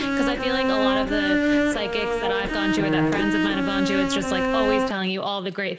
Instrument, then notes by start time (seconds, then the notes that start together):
cello
0.00 C#4
0.38 C4
1.08 D4
1.75 A#3
2.48 D#4
2.79 D#3
3.18 D#4
3.51 C#4
4.21 C4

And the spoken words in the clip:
Because I feel like a lot of the psychics that I've gone to or that friends of mine have gone to, it's just like always telling you all the great